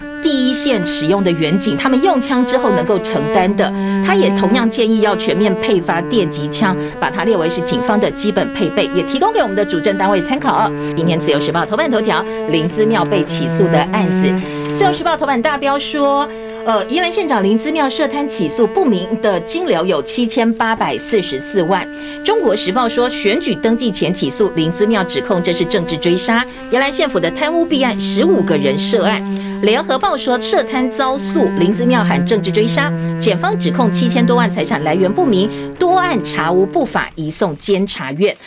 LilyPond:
\new Staff \with { instrumentName = "cello" } { \time 4/4 \tempo 4 = 52 d'4 cis'4 b8 a8 g4 | a4 d4 b4 cis'4 | d'4 d4 a4 d8 e8 | fis8 d8 a2.~ |
a2 d'2~ | d'4 b2 c'4 | g2 a4 g8 f8 | e4 f4 cis4 d4 | }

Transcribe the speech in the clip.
第一线使用的远景，他们用枪之后能够承担的。他也同样建议要全面配发电击枪，把它列为是警方的基本配备，也提供给我们的主政单位参考。今天自由时报头版头条，林姿妙被起诉的案子，自由时报头版大标说。呃，宜兰县长林姿妙涉贪起诉不明的金流有七千八百四十四万。中国时报说，选举登记前起诉林姿妙，指控这是政治追杀。宜兰县府的贪污弊案，十五个人涉案。联合报说，涉贪遭诉，林姿妙喊政治追杀。检方指控七千多万财产来源不明，多案查无不法，移送监察院。